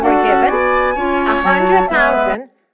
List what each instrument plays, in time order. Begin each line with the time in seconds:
0.00 bassoon D4, clarinet F#4, oboe A4, flute F#5
0.26 bassoon C#4
0.46 bassoon B3, oboe D5, flute G#5
0.95 bassoon C#4, clarinet F4, oboe C#5
1.43 bassoon F#3, clarinet F#4, flute A5
1.87 bassoon G#3, clarinet B3, oboe B4, flute E5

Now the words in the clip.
were given a hundred thousand